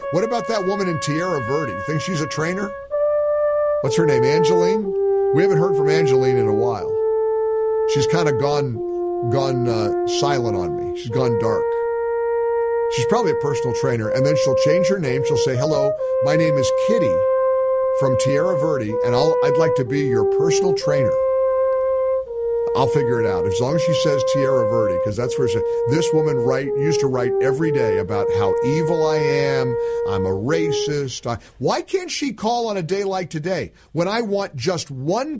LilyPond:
\new Staff \with { instrumentName = "horn" } { \time 4/4 \tempo 4 = 62 cis''2. d''4 | a'4 g'2 a'4~ | a'4 f'2~ f'8 ais'8~ | ais'2~ ais'8 c''4 ais'8 |
dis''8 c''2. b'8~ | b'8 g'4 c''4. ais'4~ | ais'8 c''4. ais'4. gis'8 | g'8 a'8 ais'2~ ais'8 gis'8 | }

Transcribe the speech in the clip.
What about that woman in Tierra Verde? You think she's a trainer? What's her name? Angeline? We haven't heard from Angeline in a while. She's kind of gone, gone uh, silent on me. She's gone dark. She's probably a personal trainer, and then she'll change her name. She'll say, "Hello, my name is Kitty from Tierra Verde, and I'll, I'd like to be your personal trainer." I'll figure it out as long as she says Tierra Verde, because that's where she, this woman write used to write every day about how evil I am. I'm a racist. I, why can't she call on a day like today when I want just one